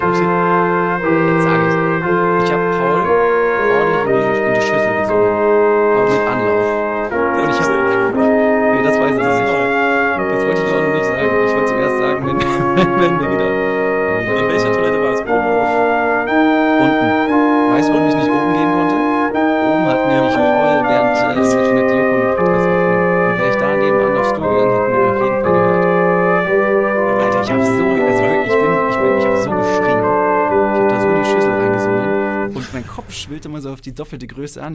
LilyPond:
<<
  \new Staff \with { instrumentName = "trumpet" } { \time 4/4 \tempo 4 = 59 c''2. cis''4 | dis''4 c''2 ais'4 | dis''4 f''4 dis''2 | cis''4 dis''2 f''4 |
g''4 gis''2 g''4~ | g''8 f''8 dis''4 d''2 | c''4 d''2 e''4~ | e''4 d''8 c''8 b'2 | }
  \new Staff \with { instrumentName = "horn" } { \time 4/4 a'4 ais'4 a'4 ais'4~ | ais'4 gis'2 f'8 g'8 | gis'2 ais'4 gis'8 fis'8 | f'4 ais'4 gis'4 ais'4~ |
ais'2.~ ais'8 c''8 | d''4 c''2 b'4 | c''2 b'4 g'4 | c''8 b'8 a'4 g'2 | }
  \new Staff \with { instrumentName = "trombone" } { \time 4/4 f'4 g'4 f'2 | dis'2. cis'4 | dis'4 cis'2 c'4 | cis'2 c'4 d'4 |
dis'4 f'8 dis'8 f'4 dis'4 | d'4 g'4 gis'4 g'8. f'16 | dis'8 f'16 g'16 gis'4 g'8 f'8 e'8 d'8 | c'4 d'2. | }
  \new Staff \with { instrumentName = "tuba" } { \time 4/4 f4 e4 f4 ais8 gis8 | g4 gis2 ais4 | c'4 cis'4 fis4 gis4 | cis4 fis4 gis4 ais4 |
dis'4 d'2 dis'4 | b4 c'4 f4 g4 | gis8 g8 f4 g4 c'8 b8 | a8 g8 fis4 g2 | }
>>